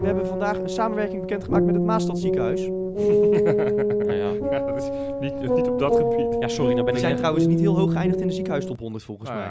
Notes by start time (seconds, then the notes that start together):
0.00 F#3
1.50 F3
2.22 F#3
2.94 G#3
4.40 C#4
5.47 B3
5.87 A#3
6.61 B3
7.32 E3
8.03 F#3